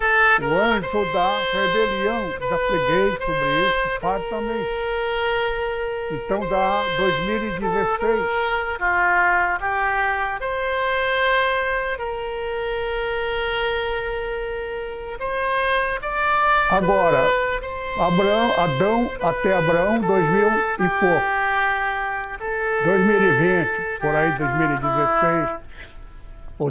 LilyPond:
\new Staff \with { instrumentName = "oboe" } { \time 4/4 \tempo 4 = 75 a'8 ais'8 c''2 b'4 | c''4 ais'2. | c''4. a'8 ais'4 f'4 | g'4 c''2 ais'4~ |
ais'2. c''4 | d''4 b'4 c''2 | b'4 a'4 g'2 | a'2 g'8 f'8 e'4 | }